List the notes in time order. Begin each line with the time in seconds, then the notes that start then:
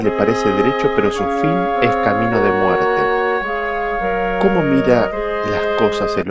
0.00 C4 G#4 D#5 G#5
1.13 C#4 C#5 F5
1.74 C4
2.27 A#3 F#4 F#5
3.41 G#3 G#4 F5
4.00 F#3 A#4
4.56 D#5
5.11 G#3 G#4 C5